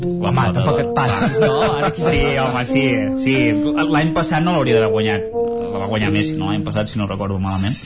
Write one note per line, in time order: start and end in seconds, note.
0.00 0.66 F3
0.66 1.32 A#3
1.32 1.98 A3
1.98 2.65 A#3
2.68 3.34 C4
3.35 3.99 D4
3.99 4.65 D#4
4.66 5.32 A3
5.32 5.98 A#3
6.03 6.70 D#3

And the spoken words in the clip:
La Home, pilota tampoc et passis, no? Ara qui Sí, home, sí, sí. L'any passat no l'hauria d'haver guanyat. La va guanyar Messi, no? L'any passat, si no recordo malament.